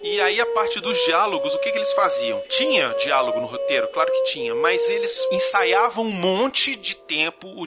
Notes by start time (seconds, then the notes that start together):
0.00 G#4
0.36 A#4
0.81 B4
1.23 C#5
2.49 C5
2.87 C#5
3.08 D#5
3.51 C#5
3.93 C5
4.36 A#4
5.16 C5
5.55 A#4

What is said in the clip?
E aí a parte dos diálogos, o que, que eles faziam? Tinha diálogo no roteiro, claro que tinha, mas eles ensaiavam um monte de tempo o